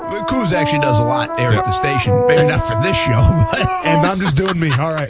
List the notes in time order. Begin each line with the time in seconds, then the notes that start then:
0.00 E4
0.51 D4
1.27 E4
1.55 F#4
2.04 B3
2.54 E4
3.57 F#4
3.82 D4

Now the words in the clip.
Kuz actually does a lot here Yep. at the station. Maybe not for this show, but And I'm just doing me. All right.